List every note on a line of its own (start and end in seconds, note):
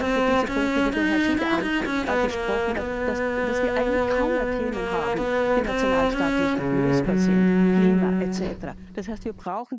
0.00 0.46 C4
0.47 0.92 C#4
0.92 1.38 D#4
1.38 1.61 E4
1.61 1.84 D#4
1.85 2.06 C#4
2.06 2.29 B3
2.29 2.75 A#3
2.77 4.73 B3
4.73 5.17 A#3
5.17 5.63 B3
5.67 6.13 C4
6.13 6.58 C#4
6.58 7.04 C#3
7.05 8.44 F#3